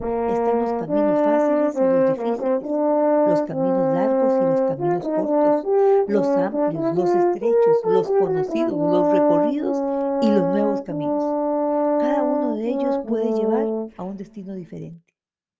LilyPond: \new Staff \with { instrumentName = "horn" } { \time 4/4 \tempo 4 = 138 ais2 d'2 | c'4 ais8 c'8 d'2 | c'2. f'8 dis'8 | d'4 g'4 cis'4 d'8 e'8 |
f'4 ais'4 a'8 g'8 fis'8 e'8 | d'2 cis'2~ | cis'4 d'2.~ | d'4 cis'4 a2 | }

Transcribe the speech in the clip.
están los caminos fáciles y los difíciles, los caminos largos y los caminos cortos, los amplios, los estrechos, los conocidos, los recorridos y los nuevos caminos. Cada uno de ellos puede llevar a un destino diferente.